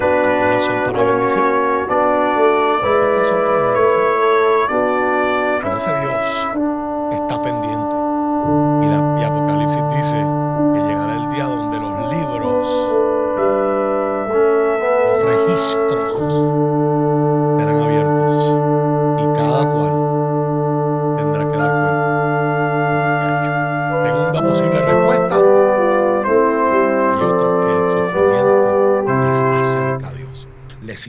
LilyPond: <<
  \new Staff \with { instrumentName = "trumpet" } { \time 4/4 \tempo 4 = 64 b'4 cis''4 d''2 | cis''4 d''4 e''4 fis''4~ | fis''1~ | fis''2~ fis''16 e''4.~ e''16~ |
e''4~ e''16 fis''2~ fis''8.~ | fis''2. f''4~ | f''2 e''4 d''4 | c''4 d''2 c''4 | }
  \new Staff \with { instrumentName = "horn" } { \time 4/4 fis'2. b'4~ | b'8 a'8 fis'4 a'2~ | a'1~ | a'4~ a'16 b'2 a'8.~ |
a'1~ | a'1~ | a'4. b'8 c''4 g'8 f'8 | e'4 a'4 g'2 | }
  \new Staff \with { instrumentName = "trombone" } { \time 4/4 d'4 cis'4 d'4 e'4~ | e'4 d'4 e'4 d'4~ | d'1~ | d'2.~ d'16 cis'8 b16~ |
b16 cis'4 d'2~ d'8.~ | d'1~ | d'2 g8 a8 b4 | c'2 b4 e'4 | }
  \new Staff \with { instrumentName = "tuba" } { \time 4/4 b4 ais4 b8 a8 gis4 | a4 b4 cis'4 d'4~ | d'4 d2~ d16 d'8.~ | d'8. cis'8 b8 a8 g4 a8.~ |
a4~ a16 d2~ d8.~ | d1~ | d2 e8 f8 g4 | a8 g8 f4 g4 c4 | }
>>